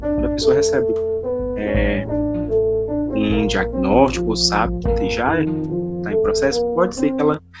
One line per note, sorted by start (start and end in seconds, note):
0.02 0.41 D4
0.41 1.23 A3
1.23 1.64 B3
1.66 2.07 C#4
2.08 2.48 D4
2.48 2.88 A3
2.88 3.08 D4
3.10 3.30 C4
3.31 3.72 A#3
3.72 4.14 C4
4.14 4.84 F3
4.84 5.25 A#3
5.27 5.68 D#3
5.70 6.09 F3
6.09 6.51 A3
6.51 6.92 A#3
6.96 7.34 C4